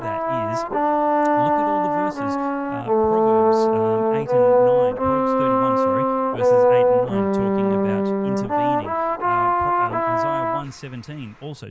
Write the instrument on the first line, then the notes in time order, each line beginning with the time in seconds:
trombone
0.00 E4
0.73 D4
2.14 C#4
2.84 A3
4.25 B3
4.96 C4
6.37 B3
7.08 G3
8.48 D4
8.84 E4
9.20 F4
9.92 E4